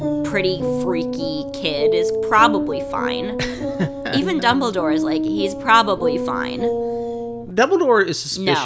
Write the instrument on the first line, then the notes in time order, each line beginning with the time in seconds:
tuba
0.00 D4
0.28 C#4
0.59 B3
1.17 C#4
1.77 A3
2.37 D4
2.69 C#4
2.97 B3
3.59 C#4
4.19 F#3
4.77 D#4
5.36 C#4
5.99 B3
6.58 A#3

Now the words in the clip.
pretty freaky kid is probably fine." Even Dumbledore is like, "He's probably fine." Dumbledore is suspicious.